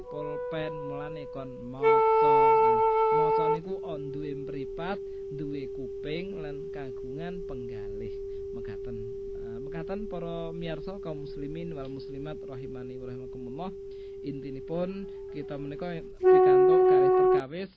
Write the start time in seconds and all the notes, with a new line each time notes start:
0.00 B4
1.80 A4
3.57 G4
16.20 F#4